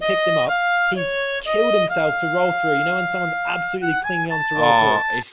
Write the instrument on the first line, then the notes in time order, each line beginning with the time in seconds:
clarinet
0.00 D#5
0.48 F5
0.95 C#5
1.45 D#5
1.89 F5
3.80 F#5
4.03 G#5
4.29 A5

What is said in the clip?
picked him up. He's killed himself to roll through. You know when someone's absolutely clinging on to roll Oh, through. it's